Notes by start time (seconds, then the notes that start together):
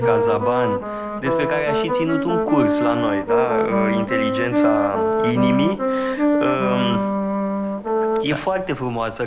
0.00 A#3
0.38 B3
0.80 G#3
1.23 E3
1.65 A3
1.86 B3
2.05 C#4
2.26 A3
2.46 D4
3.27 A#3
3.47 A3
3.69 G3
4.07 C4
4.50 D4
4.92 A3
5.34 G3
5.78 C4
6.17 D4
6.58 G3
7.83 A3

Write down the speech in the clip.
Cazaban, despre care a și ținut un curs la noi, da? Uh, Inteligența inimii. Um, E da. foarte frumoasă